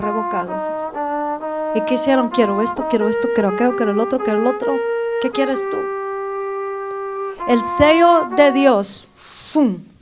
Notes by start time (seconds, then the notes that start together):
0.00 F4
0.47 D#4
0.94 D4
1.40 D#4
2.31 F4
2.78 D#4
2.99 A#4
3.47 G#4
3.69 G4
4.19 G#4
4.61 A#4
5.32 G#4
5.53 G4
7.39 F4
8.30 F#4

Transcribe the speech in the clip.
revocado. ¿Y qué hicieron? Quiero esto, quiero esto, quiero aquello, quiero el otro, quiero el otro. ¿Qué quieres tú? El sello de Dios